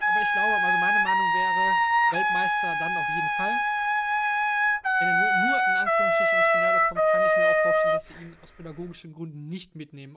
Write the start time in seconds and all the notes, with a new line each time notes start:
0.00 G#5
1.05 A#5
2.13 G#5
4.84 F#5
5.85 E5
6.95 D#5